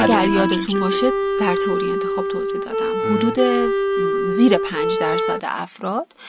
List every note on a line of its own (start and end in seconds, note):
0.00 0.66 E4
0.70 2.69 G4
2.69 3.36 A4
3.36 4.70 G4
4.73 5.40 A4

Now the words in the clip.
اگر یادتون باشه در توری انتخاب توضیح دادم. حدود زیر پنج درصد افراد